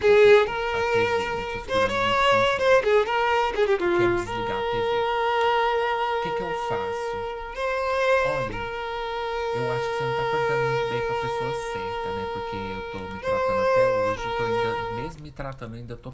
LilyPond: \new Staff \with { instrumentName = "violin" } { \time 4/4 \tempo 4 = 127 gis'4 ais'2~ ais'8 c''8 | cis''4. c''8 gis'8 ais'4 gis'16 g'16 | f'4 ais'2.~ | ais'1 |
c''2 ais'2~ | ais'1~ | ais'1 | c''2 ais'2 | }